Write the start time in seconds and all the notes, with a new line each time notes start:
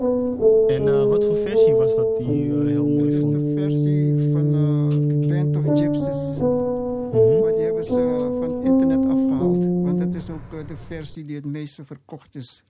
0.00 B3
0.40 A3
0.78 G#3
1.50 A3
2.26 D3
5.67 D4
5.99 C#4
6.39 B3
7.12 A3
7.89 B3
8.63 C4
9.38 F3